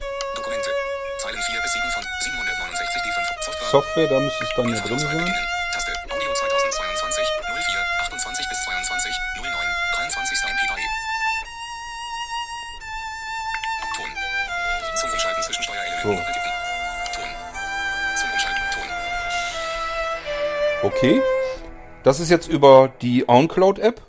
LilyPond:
\new Staff \with { instrumentName = "violin" } { \time 4/4 \tempo 4 = 89 cis''2 f''4 fis''4 | f''4 dis''2 f''4~ | f''4 cis''4 dis''4 f''4 | fis''2 f''4 g''4 |
a''4 ais''2 a''4~ | a''4 g''8 f''8 e''4 f''4~ | f''2 g''2 | f''4 e''4 d''4 c''4 | }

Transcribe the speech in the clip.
Dokumente. Zeilen 4 bis 7 von 769 die 5 Software. Software, da müsste es dann ja drin sein. beginnen. Taste. Audio 2022 04 28 bis 22 09 23. MP3. Ton. Zum Umschalten zwischen Steuerelementen So. Ton. Zum Umschalten. Ton. Okay. Das ist jetzt über die OnCloud-App.